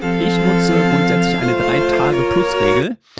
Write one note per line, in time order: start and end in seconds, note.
0.00 1.42 F3
0.00 1.40 C4
0.00 1.41 A4
0.00 2.12 F5
1.40 2.12 A3
1.40 2.46 F4
1.40 2.12 C5
2.12 2.83 A#3
2.12 2.82 A#4
2.12 2.83 C#5
2.50 2.83 F#4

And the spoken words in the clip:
Ich nutze grundsätzlich eine 3-Tage-Plus-Regel.